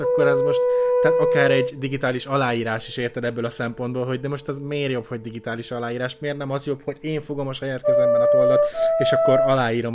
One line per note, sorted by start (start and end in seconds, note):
0.00 1.74 B4
1.74 7.82 A4
7.83 8.70 D5
8.73 9.57 E5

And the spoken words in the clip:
akkor ez most, tehát akár egy digitális aláírás is érted ebből a szempontból, hogy de most az miért jobb, hogy digitális aláírás, miért nem az jobb, hogy én fogom a saját kezemben a tollat, és akkor aláírom